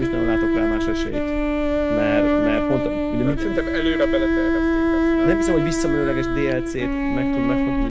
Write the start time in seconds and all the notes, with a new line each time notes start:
0.00 E4
1.11 D4
3.37 E4
6.79 C#4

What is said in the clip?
is nagyon látok rá más esélyt, mert, mert pont, ugye Minden... minden, Szerintem előre beletervezték ezt, nem? nem hiszem, hogy visszamenőleges DLC-t meg tud, meg fog tudni